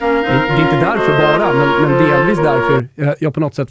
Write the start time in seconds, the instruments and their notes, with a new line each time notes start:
0.00 bassoon A#3, clarinet C#4, oboe A#4, flute F5
0.22 bassoon C4, clarinet D#4
0.47 bassoon C#4, clarinet F4
0.92 bassoon A3, clarinet F#4, oboe C5, flute D#5
1.16 clarinet F4
1.39 bassoon A#3, oboe A#4, flute C#5
1.86 bassoon F3, oboe A4, flute C5
2.34 bassoon A#3, oboe A#4, flute C#5